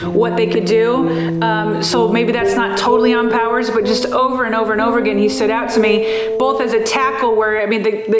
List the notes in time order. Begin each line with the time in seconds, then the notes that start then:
0.00 F3
0.94 E3
1.89 F3
2.39 G3
2.86 A3
3.81 B3
4.77 C4
5.70 A3